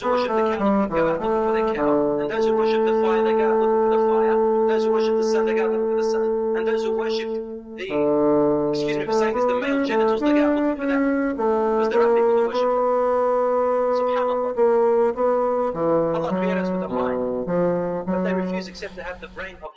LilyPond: \new Staff \with { instrumentName = "bassoon" } { \time 4/4 \tempo 4 = 103 b8 a8 g8 e8 a4 d4 | a1~ | a1~ | a4. d2 a8 |
b8 cis'8 a8 d'4 cis'4 a8~ | a8 ais4 b2~ b8~ | b4 ais4 b4 e4 | fis4 b,4 f4 fis4 | }